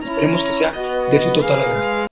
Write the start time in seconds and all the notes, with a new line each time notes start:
0.00 C#4 E4 C#5 A#5
0.72 B3 F#4 B4 D#5
1.38 A#3 G#4 F5
1.74 G#3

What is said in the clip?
Esperemos que sea de su total agrado.